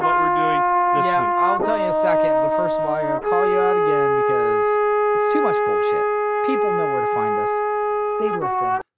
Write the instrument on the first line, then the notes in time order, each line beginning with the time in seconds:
trombone
0.00 F4
1.61 D#4
3.22 G#4
8.41 F#4